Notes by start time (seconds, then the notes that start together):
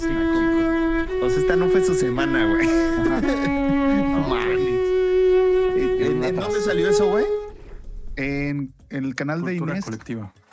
0.00 E4
1.08 F#4
2.16 E4
3.20 C#4
4.27 F#4
6.42 G#4